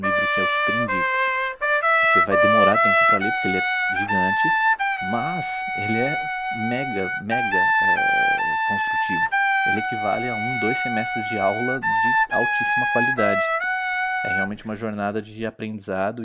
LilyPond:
\new Staff \with { instrumentName = "trumpet" } { \time 4/4 \tempo 4 = 132 d''2 c''4. d''8 | e''4 d''4 e''4 fis''4~ | fis''8. g''16 a''4. g''8 fis''4~ | fis''1 |
g''8 a''4 g''4 a''4.~ | a''8 g''4 fis''2~ fis''8~ | fis''2 a''4 gis''4~ | gis''4 e''4 fis''2 | }